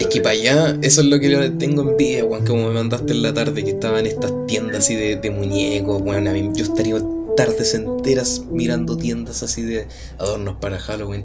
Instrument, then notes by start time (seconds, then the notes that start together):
tuba
0.00 A3
0.58 D3
1.21 E3
1.84 A3
2.38 A2
2.99 D3
3.60 G3
3.86 A3
4.16 B3
4.75 C#4
5.50 D4
6.12 D#4
6.67 E4
7.26 A3
7.84 B3
8.49 E3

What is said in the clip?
Es que para allá, eso es lo que yo tengo envidia, weón. Como me mandaste en la tarde que estaban estas tiendas así de, de muñecos, weón. A mí, yo estaría tardes enteras mirando tiendas así de adornos para Halloween.